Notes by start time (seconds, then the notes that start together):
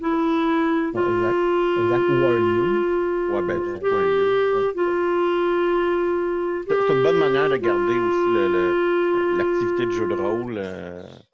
0.00 E4
0.93 F4
3.81 G4
4.74 F4
6.66 G4
7.60 F4